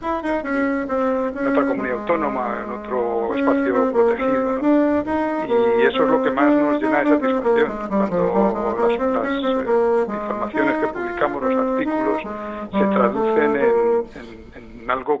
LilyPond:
\new Staff \with { instrumentName = "bassoon" } { \time 4/4 \tempo 4 = 137 e'8 dis'8 cis'4 c'4 cis'4 | gis2.~ gis8 cis'8~ | cis'8 c'8 ais8 c'4 d'4 dis'8~ | dis'8 ais4 c'4 d'4 dis'8 |
d'8 c'8 ais8 gis8 g8 f8 g8 gis8 | ais8 c'8 cis'8 c'8 ais4 gis4 | dis'4 f'4 c'4 dis'4 | gis4 g4 a4 ais4 | }